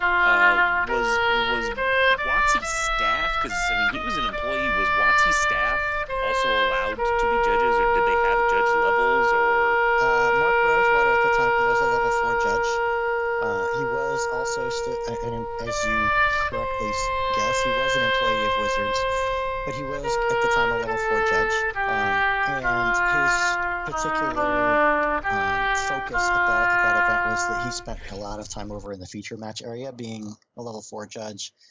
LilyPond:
\new Staff \with { instrumentName = "oboe" } { \time 4/4 \tempo 4 = 69 f'4 ais'4 c''8 d''8 e''4 | f''8 dis''8 d''2 c''4 | ais'1~ | ais'1~ |
ais'2 d''4 c''4~ | c''2. ais'4 | a'4 g'4 f'4. dis'8 | d'4 g'4 f'2 | }